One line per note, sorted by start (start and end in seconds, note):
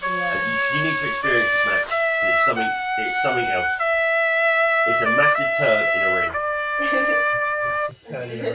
0.01 1.22 C#5
1.22 1.85 D5
1.90 2.53 E5
2.55 3.79 F#5
3.79 5.05 E5
5.05 5.34 D5
5.34 6.29 E5
6.33 7.91 D5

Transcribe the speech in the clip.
Yeah. And you, 'cause you need to experience this match because it's something. It's something else. It's a massive turd in a ring. Massive turn in around.